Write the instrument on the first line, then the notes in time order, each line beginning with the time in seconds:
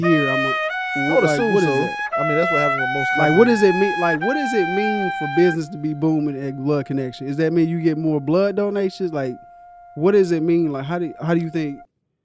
trumpet
0.02 D#5
0.69 F#5
1.39 G#5
2.11 E5
2.77 F#5
3.46 G#5
4.20 G5
5.58 F5